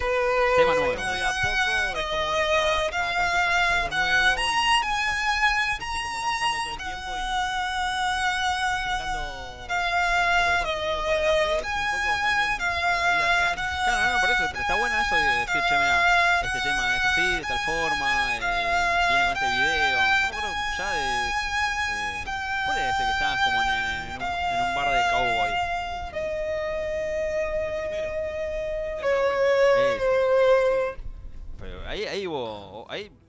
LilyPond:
\new Staff \with { instrumentName = "violin" } { \time 4/4 \tempo 4 = 62 b'4 fis''4 dis''4 f''4 | fis''8 ais''8 gis''4 ais''4 fis''4~ | fis''2 f''4 dis''4 | gis''4 f''4 fis''4 gis''4 |
f''4 fis''4 gis''4 f''4 | g''4 gis''2 g''4~ | g''4 f''2 dis''4~ | dis''2 cis''4 c''4 | }